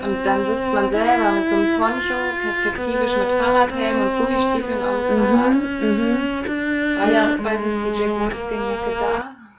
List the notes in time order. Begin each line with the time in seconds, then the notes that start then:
0.00 C4
0.92 E4
1.83 F4
2.76 B3
3.69 C4
4.60 B3
5.52 C#4
6.46 D4
7.38 G#3
8.32 A#3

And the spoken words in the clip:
Und dann sitzt man selber mit so einem Poncho, perspektivisch mit Fahrradhelm und Gummistiefeln am Fahrrad. Mhm. Bald, Ja. bald ist die Jack Wolfskin Jacke da.